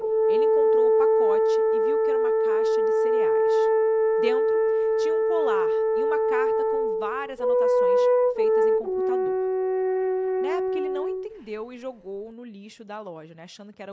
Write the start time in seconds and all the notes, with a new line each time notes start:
0.00 A4
7.38 B4
8.35 A4
8.84 F#4